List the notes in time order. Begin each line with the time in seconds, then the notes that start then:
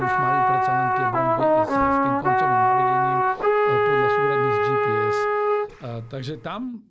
0.00 F#4
1.13 E4
1.39 D#4
1.68 C#4
2.24 F#4
3.42 G#4